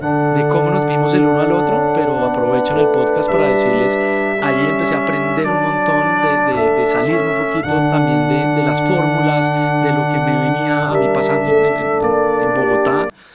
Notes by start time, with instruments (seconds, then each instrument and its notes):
0.00 tuba D3, trombone D4, horn A4, trumpet F#5
1.09 tuba D4
1.63 tuba C#4
2.16 tuba B3, horn B4
2.73 tuba A3
3.27 tuba G3, trumpet E5
4.38 trombone C#4, horn A4
5.44 tuba F#3, trombone D4, trumpet D5
6.55 tuba A3, trumpet E5
7.10 trombone C#4
7.63 tuba D3, trombone D4, trumpet F#5
10.89 tuba G3, horn A#4, trumpet E5
11.45 tuba A3, horn A4
12.01 tuba A#3, trumpet D5
12.53 horn G4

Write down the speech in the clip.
de cómo nos vimos el uno al otro, pero aprovecho en el podcast para decirles, ahí empecé a aprender un montón de, de, de salirme un poquito también de, de, las fórmulas, de lo que me venía a mí pasando en, en, en, Bogotá,